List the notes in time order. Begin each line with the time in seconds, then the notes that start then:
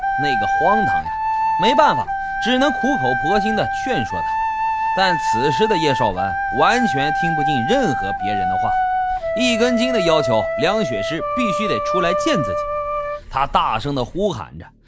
0.00 G5
1.03 A5
2.06 G5
4.08 A5
6.15 G5
8.17 F#5
9.20 E5
11.17 D5